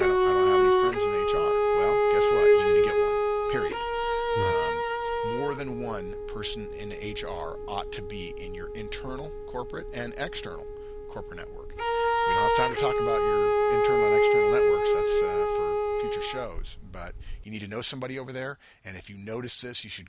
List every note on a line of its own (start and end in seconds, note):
0.00 0.92 F#4
0.94 3.70 G#4
3.71 5.56 A#4
5.56 11.79 G#4
11.79 12.71 A#4
12.75 16.44 G#4